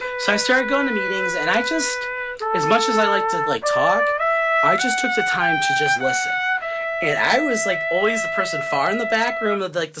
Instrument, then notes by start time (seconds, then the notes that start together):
trumpet
0.00 B4
2.40 A4
3.62 D5
4.18 E5
4.78 F#5
5.39 G5
6.00 F#5
6.61 E5